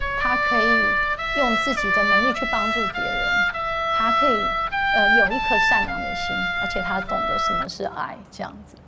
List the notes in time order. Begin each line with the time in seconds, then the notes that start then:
0.00 D5
1.17 E5
1.75 D5
2.34 E5
2.93 F5
3.53 E5
4.71 G5
5.30 A5
5.87 F5
7.07 E5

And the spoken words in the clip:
他可以用自己的能力去帮助别人，他可以呃有一颗善良的心，而且他懂得什么是爱，这样子。